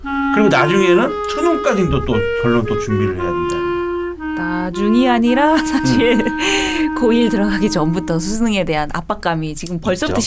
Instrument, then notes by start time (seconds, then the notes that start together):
clarinet
0.03 C#4
0.54 F4
1.04 G#4
2.09 A#4
2.62 G#4
2.86 F#4
3.16 F4
4.16 D#4
4.71 F4
5.22 D#4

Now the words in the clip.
그리고 나중에는 수능까지도 또 결론 또 준비를 해야 된다는 거예요. 나중이 아니라 사실 고1 들어가기 전부터 수능에 대한 압박감이 지금 벌써부터 있죠.